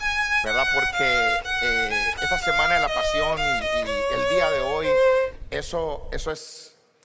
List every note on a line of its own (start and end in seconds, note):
0.00 0.46 G#5
0.46 0.92 F#5
0.92 1.41 F5
1.44 1.90 F#5
1.90 2.14 G#5
2.17 2.41 F#5
2.41 2.87 F5
2.87 3.35 D#5
3.37 3.60 F5
3.60 3.85 D#5
3.85 4.82 C#5
4.82 5.31 C5